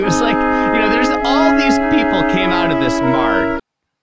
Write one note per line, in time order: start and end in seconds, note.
0.00 1.21 C4
0.00 1.20 D#4
0.00 3.01 G#4
0.00 1.19 D#5
1.19 1.79 C#4
1.19 3.60 C#4
1.19 3.59 E5
1.79 2.39 D#4
2.39 3.59 E4
3.01 3.60 A#4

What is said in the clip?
was like, you know, there's all these people came out of this marred.